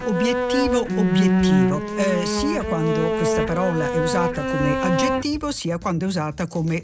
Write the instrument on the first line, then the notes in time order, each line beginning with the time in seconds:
cello
0.00 B3
0.88 F#3
1.74 G#3
2.61 A3
3.47 B3
4.35 C4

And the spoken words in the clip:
obiettivo-obiettivo, eh, sia quando questa parola è usata come aggettivo, sia quando è usata come